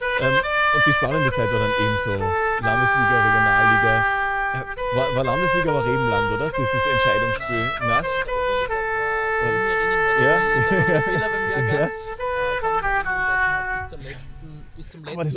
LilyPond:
\new Staff \with { instrumentName = "oboe" } { \time 4/4 \tempo 4 = 138 b'8 c''8 d''4. c''8 b'4~ | b'4 a'4 g'2~ | g'2. b'4 | c''4 ais'2 c''4~ |
c''4 e''4 d''8 c''8 b'4 | a'1~ | a'1 | b'4 a'8 g'8 fis'2 | }